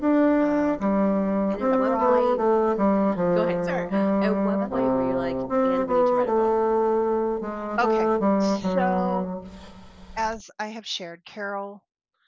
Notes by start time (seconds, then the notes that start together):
0.00 D4
0.80 G3
1.59 C4
1.98 B3
2.37 A3
2.77 G3
3.15 F3
3.90 G3
4.69 C3
5.48 C4
5.86 B3
6.25 A3
7.41 G#3
7.80 A3
8.19 G3
8.62 F#3